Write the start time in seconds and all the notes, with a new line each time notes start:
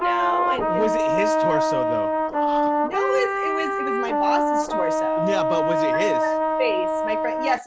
0.00 F4
0.60 D#4
2.32 D4
2.92 G4
4.09 D4
4.69 D#4